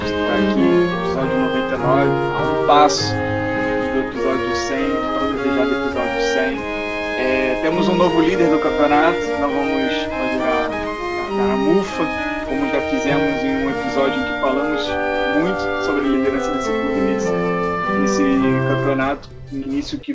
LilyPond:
<<
  \new Staff \with { instrumentName = "oboe" } { \time 4/4 \tempo 4 = 101 c''4 cis''4 c''4 ais'4~ | ais'4 gis'2 cis''4 | dis''4 f''4 g''4 gis''4~ | gis''4 ais''4 f''2 |
g''4 gis''8 g''8 gis''16 c'''8. ais''4 | gis''4 g''2 f''4~ | f''4 g''4 f''4 e''4~ | e''4 d''2 c''4 | }
  \new Staff \with { instrumentName = "viola" } { \time 4/4 dis'4 f'8 g'8 gis'2 | g'4 dis'2 ais'4~ | ais'8 gis'4. ais'4 c''4~ | c''4 ais'2.~ |
ais'4 c''8 d''8 dis''2~ | dis''4 ais'2.~ | ais'8 gis'8 g'2. | a'2 g'2 | }
  \new Staff \with { instrumentName = "horn" } { \time 4/4 gis4. ais8 c'4 f'4 | dis'8 cis'8 c'2 f'4 | dis'4 cis'2 dis'4~ | dis'4. f'8 d'8 dis'8 f'8 d'8 |
dis'2~ dis'8 f'8 g'4 | dis'2. d'4~ | d'2. c'4~ | c'2 b4 e'4 | }
  \new Staff \with { instrumentName = "double bass" } { \time 4/4 gis8 g8 f4 dis4 cis4 | dis4 gis,4 gis4 ais4 | c'4 cis'4 ais4 gis4~ | gis4 g8 gis8 ais8 c'8 d'8 ais8 |
dis'8 d'8 c'8 ais8 gis4 g4 | c'8 d'8 dis'4 dis4 ais4~ | ais4 b2 c'8 b8 | a8 g8 f4 g4 c4 | }
>>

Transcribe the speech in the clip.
de estar aqui, episódio 99, a um passo do episódio 100, do tão desejado episódio 100. É, temos um novo líder do campeonato, não vamos fazer a, a, dar a mufa, como já fizemos em um episódio em que falamos muito sobre a liderança desse clube nesse, nesse campeonato, no início que